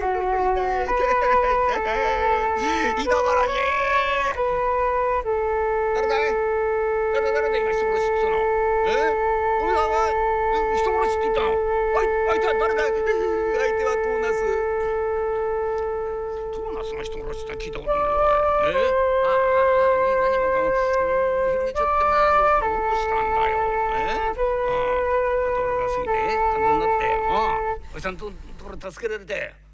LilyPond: \new Staff \with { instrumentName = "flute" } { \time 4/4 \tempo 4 = 69 fis'4 b'4 a'4. b'8 | cis''4 b'4 a'2~ | a'1~ | a'1~ |
a'1~ | a'8 d''4 c''2~ c''8~ | c''4 d''4 a'2 | b'2 a'2 | }